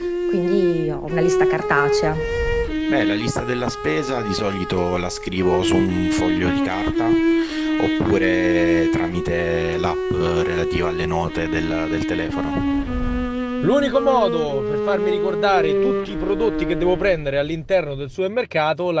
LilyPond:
\new Staff \with { instrumentName = "viola" } { \time 4/4 \tempo 4 = 112 f'2 fis'4 gis'4 | ais'4 dis'4 gis'2~ | gis'2 fis'8 e'8 dis'4 | cis'8 dis'8 e'4 dis'4 e'4~ |
e'4 fis'2.~ | fis'4 dis'2 cis'4 | b2 ais4 gis4~ | gis4 g4 dis2 | }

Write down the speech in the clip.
quindi ho una lista cartacea. Beh, la lista della spesa di solito la scrivo su un foglio di carta oppure tramite l'app relativa alle note del, del telefono. L'unico modo per farmi ricordare tutti i prodotti che devo prendere all'interno del supermercato, la